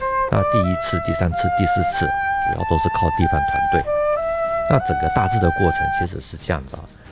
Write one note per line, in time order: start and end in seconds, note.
0.00 0.31 C5
0.33 0.62 D5
0.62 1.26 E5
1.30 1.91 F5
1.91 2.55 G5
2.58 3.20 A5
3.20 3.84 G5
3.84 4.15 D5
4.15 4.79 E5
4.79 5.42 F#5
5.42 6.06 G5